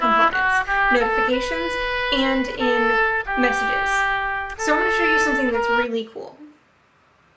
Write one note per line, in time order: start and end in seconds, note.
0.00 0.31 E4
0.31 0.64 F#4
0.66 0.99 G4
0.99 1.31 A4
1.31 2.59 B4
2.59 3.24 A4
3.25 4.56 G4
4.58 5.53 A4
5.53 5.85 A#4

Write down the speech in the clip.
components, notifications and in messages. So I'm going to show you something that's really cool.